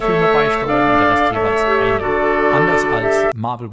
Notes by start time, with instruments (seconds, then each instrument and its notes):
0.00 bassoon A3, clarinet A4, oboe C#5, flute E5
0.66 bassoon D4, oboe D5, flute F5
1.33 bassoon A3, oboe C#5, flute E5
1.66 clarinet G4
1.99 bassoon D3, clarinet F#4, oboe A4, flute D5
2.99 clarinet G4, flute E5